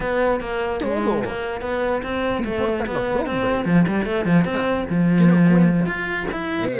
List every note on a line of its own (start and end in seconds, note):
0.00 0.40 B3
0.40 0.81 A#3
0.83 1.24 G#3
1.24 1.61 A#3
1.61 2.01 B3
2.02 2.43 C4
2.45 2.85 A3
2.86 3.25 B3
3.25 3.65 C4
3.65 3.85 F3
3.87 4.05 G3
4.05 4.25 A3
4.25 4.44 F3
4.44 4.85 C4
4.89 5.86 F3
5.86 6.26 F4
6.32 6.69 E4